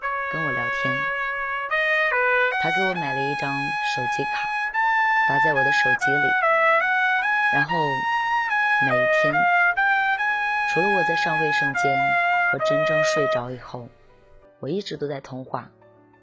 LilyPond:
\new Staff \with { instrumentName = "trumpet" } { \time 4/4 \tempo 4 = 143 cis''1 | dis''4 b'4 fis''4 gis''4~ | gis''2.~ gis''16 a''8.~ | a''4~ a''16 gis''4 fis''4 e''8.~ |
e''16 fis''4 gis''4 ais''4.~ ais''16~ | ais''16 gis''4 dis''4 f''4 g''8.~ | g''16 gis''2.~ gis''8. | f''2 dis''2 | }